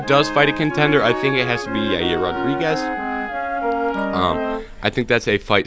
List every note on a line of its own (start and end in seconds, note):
0.00 0.65 G#3
0.00 0.66 D#4
0.00 0.66 C5
0.00 1.97 G#5
0.66 1.01 C#4
0.66 0.99 F4
0.66 1.65 C#5
1.00 1.32 D#4
1.00 1.33 F#4
1.32 1.62 F4
1.32 1.67 G#4
1.62 1.95 C#4
1.62 1.97 C5
1.68 1.98 F4
1.97 2.30 D#4
1.97 2.30 F#4
1.97 2.64 A#4
1.97 3.27 F#5
2.30 2.62 C#4
2.30 2.62 F4
2.62 2.96 C4
2.62 2.95 D#4
2.62 3.61 G#4
2.95 3.29 G#3
2.95 3.28 C4
3.27 3.62 C#4
3.27 4.27 C#4
3.27 3.92 F5
3.61 3.93 A#3
3.61 4.26 A#4
3.93 4.26 G3
3.93 4.58 D#5
4.27 4.60 A3
4.27 4.60 C4
4.27 4.59 C5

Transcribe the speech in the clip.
does fight a contender, I think it has to be Yair Rodriguez. Um, I think that's a fight